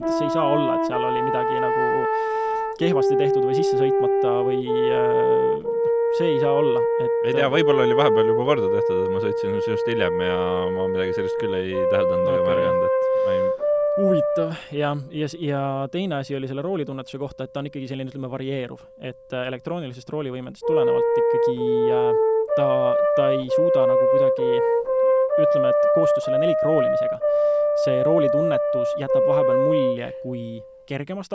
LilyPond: \new Staff \with { instrumentName = "horn" } { \time 4/4 \tempo 4 = 64 e'4 a'2 g'4~ | g'4 a'4 ais'2 | a'4 ais'2.~ | ais'8 c''2 d''4 c''8~ |
c''1~ | c''2 ais'4 a'4 | d''4 c''4 ais'8 c''8 d''4 | dis''4 d''2 c''4 | }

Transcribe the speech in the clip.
mõttes see ei saa olla, et seal oli midagi nagu kehvasti tehtud või sisse sõitmata või äh, noh, see ei saa olla, et ei tea, võib-olla oli vahepeal juba korda tehtud, et ma sõitsin sinust hiljem ja ma midagi sellist küll ei täheldanud okay. ega märganud, et ma ei huvitav ja, ja, ja teine asi oli selle roolitunnetuse kohta, et ta on ikkagi selline, ütleme, varieeruv, et äh, elektroonilisest roolivõimendust tulenevalt ikkagi äh, ta, ta ei suuda nagu kuidagi ütleme, et koostöös selle nelikroolimisega, see roolitunnetus jätab vahepeal mulje kui kergemast